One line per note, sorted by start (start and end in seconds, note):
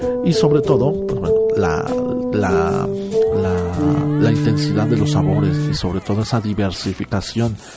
0.00 0.31 B3
0.32 0.63 A3
0.64 1.24 G3
1.24 1.86 A3
1.87 2.48 B3
2.48 3.10 G3
3.11 3.73 A3
3.75 5.76 D3